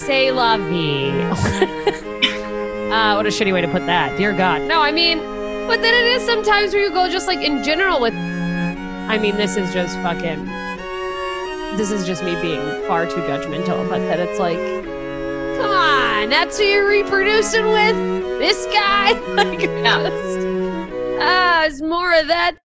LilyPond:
<<
  \new Staff \with { instrumentName = "violin" } { \time 4/4 \tempo 4 = 89 ais'2. c''4~ | c''4 f''2 dis''4~ | dis''2 f''2 | gis''4 fis''2~ fis''8 gis''8 |
ais''2 gis''8 fis''8 e''4 | dis''2 cis''2~ | cis''4 e''2 dis''4 | e''8 dis''8 cis''2 b'4 | }
  \new Staff \with { instrumentName = "violin" } { \time 4/4 g'4. gis'8 ais'4 gis'4~ | gis'1~ | gis'1~ | gis'4 ais'2~ ais'8 b'8 |
cis''4 dis''2 cis''4~ | cis''4 c''4 gis'2~ | gis'4 fis'8 gis'8 ais'4 b'4~ | b'2~ b'8 ais'8 fis'4 | }
  \new Staff \with { instrumentName = "viola" } { \time 4/4 dis'1~ | dis'4 cis'2 c'4~ | c'2 cis'2~ | cis'1 |
fis'2 gis'2 | a'4 gis'8 fis'8 e'2~ | e'8 dis'8 cis'4 fis'2 | b8 fis'8 gis'4 fis'8. e'16 dis'4 | }
  \new Staff \with { instrumentName = "cello" } { \time 4/4 dis4. f8 g8 dis8 gis4 | gis,4 cis2 gis4~ | gis2 cis'2 | f4 fis2. |
fis'8 f'8 dis'8 cis'8 c'4 cis'4 | fis4 gis4 cis2 | cis'8 b8 ais8 gis8 fis4 b8 ais8 | gis8 fis8 e4 fis4 b,4 | }
>>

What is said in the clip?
say la vie. uh, what a shitty way to put that. Dear God. No, I mean, but then it is sometimes where you go just like in general with, I mean, this is just fucking, this is just me being far too judgmental, but that it's like, come on, that's who you're reproducing with? This guy? like, Yeah. just, ah, it's more of that,